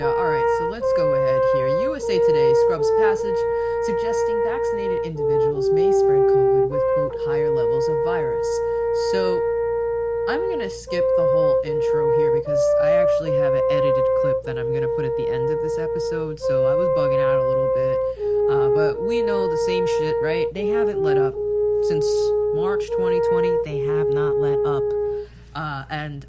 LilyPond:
\new Staff \with { instrumentName = "horn" } { \time 4/4 \tempo 4 = 76 ais'4 c''4. ais'4 a'8 | ais'2~ ais'8 a'8 g'4~ | g'8 c''8 ais'2.~ | ais'4.~ ais'16 c''4 ais'4 d''16~ |
d''8. c''4. ais'4.~ ais'16~ | ais'8. c''2~ c''16 gis'4 | ais'2 gis'8 g'8 gis'4~ | gis'4 ais'4 gis'2 | }